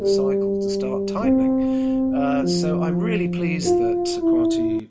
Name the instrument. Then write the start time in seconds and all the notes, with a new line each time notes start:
tuba
0.00 G3
1.22 C4
2.42 F3
3.65 F4
4.20 E4